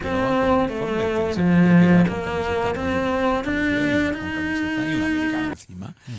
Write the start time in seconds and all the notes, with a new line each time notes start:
0.03 C4
0.68 A3
1.36 F3
2.08 A#3
2.75 C4
3.44 D4
4.13 D#4